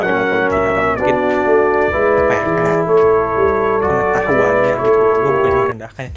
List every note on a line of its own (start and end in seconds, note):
0.00 0.95 F#3
0.00 0.98 C#4
0.00 0.97 A#4
0.00 0.49 F#5
0.50 0.95 E5
0.95 1.44 B3
0.95 1.91 D4
0.95 1.91 F#4
0.95 2.86 D5
1.45 1.92 A3
1.91 2.41 G#3
1.91 3.81 E4
1.91 2.38 B4
2.41 2.86 E3
2.41 2.86 G#4
2.86 3.34 A3
2.86 4.29 A4
2.86 3.81 C#5
3.36 3.83 G3
3.81 4.30 F#3
3.81 4.26 F#4
3.81 4.76 D5
4.26 4.77 G#3
4.26 5.69 E4
4.26 4.78 B4
4.77 5.27 A3
4.77 5.25 A4
4.77 5.72 C#5
5.25 5.72 A#3
5.25 5.72 G4